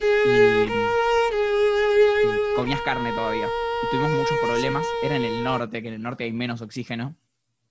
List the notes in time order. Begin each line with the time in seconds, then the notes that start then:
0.01 G#4
0.67 A#4
1.31 G#4
2.65 A#4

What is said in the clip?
y eh, comías carne todavía. Y tuvimos muchos problemas. Era en el norte, que en el norte hay menos oxígeno.